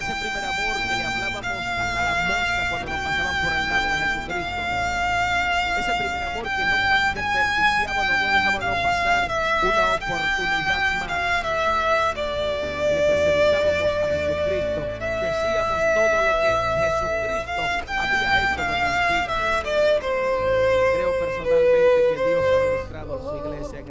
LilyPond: \new Staff \with { instrumentName = "violin" } { \time 4/4 \tempo 4 = 84 g''2 f''2 | g''2 f''2~ | f''4 g''4 gis''4 g''4 | f''4 e''4 g''4. f''8 |
e''4 d''2.~ | d''4 e''2.~ | e''8 f''8 g''4 f''4 e''8 d''8 | c''2 b'4 c''4 | }